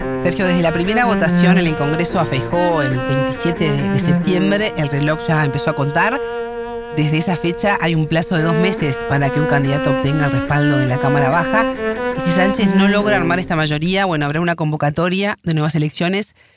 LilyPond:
\new Staff \with { instrumentName = "cello" } { \time 4/4 \tempo 4 = 143 c4 c'8 ais8 a8 g8 f4 | ais4 ais,4 dis'8 d'8 c'4 | ais8 gis8 g8 f8 dis4 ais4~ | ais1~ |
ais1 | a4 ais4 b4 c'4 | cis'4 d'4 b4 c'4 | a8 b8 c'4 g4 c4 | }